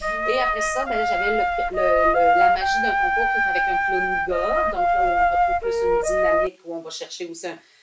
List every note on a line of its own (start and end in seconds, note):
0.00 0.85 D#5
0.85 1.71 F5
1.73 2.14 D#5
2.14 2.57 F5
2.59 4.29 G5
4.29 4.72 D#5
4.74 5.61 F5
5.62 6.02 A#4
6.02 6.46 D#5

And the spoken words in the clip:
Et après ça, ben, j'avais le, le- le- la magie d'un concours qui est avec un clown gars. Donc, là où on retrouve plus une dynamique, où on va chercher aussi un,